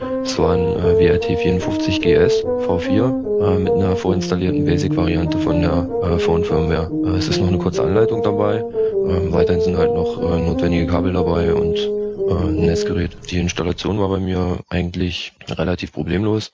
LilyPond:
\new Staff \with { instrumentName = "tuba" } { \time 4/4 \tempo 4 = 148 c'4 ais4 a4 ais4 | dis'4 a4 b4 c'4 | gis4 ais4 f4 d4 | dis4 dis'8 d'8 c'8 ais8 gis4 |
ais4 dis4 f4 g8 a8 | ais4. a8 g4 a4 | ais4 b4 c'4. ais8 | gis2 g8 dis8 gis4 | }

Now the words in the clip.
Es war ein äh, WRT 54 GS V4 äh, mit einer vorinstallierten Basic-Variante von der äh, Phone-Firmware. Äh, es ist noch eine kurze Anleitung dabei. Ähm, weiterhin sind halt noch äh, notwendige Kabel dabei und äh, ein Netzgerät. Die Installation war bei mir eigentlich relativ problemlos.